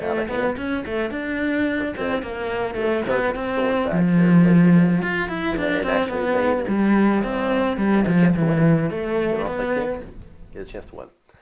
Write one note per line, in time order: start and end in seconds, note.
0.00 0.28 A3
0.28 0.56 B3
0.57 0.84 C#4
0.85 1.10 A3
1.10 1.94 D4
1.96 2.22 C4
2.22 2.74 A#3
2.74 3.02 A3
3.09 3.35 B3
3.35 3.90 C4
3.91 5.02 F3
5.02 5.28 F4
5.28 5.56 E4
5.56 5.83 D4
5.83 6.08 C4
6.08 6.64 B3
6.68 7.23 G3
7.23 7.77 C4
7.77 8.04 G3
8.06 8.34 F3
8.36 8.90 E3
8.90 9.45 A3
9.45 10.01 B3